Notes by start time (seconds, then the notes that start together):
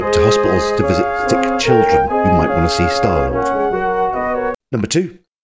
0.00 G#3 G#4 C5 D#5
0.80 C#4 C#5 F5
1.25 C4
1.62 A3 A#4 G5
1.89 A#3
2.06 C4 G#4 D#5 G#5
2.45 C#4 C#5 F5
3.11 B3
3.31 A#3 C#4 F#5
3.52 G#3
3.70 F#3 F#4 A#4
4.12 B3 B4 D#5
4.34 A#4 C#5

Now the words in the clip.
up to hospitals to visit sick children who might want to see Star Lord. Number two,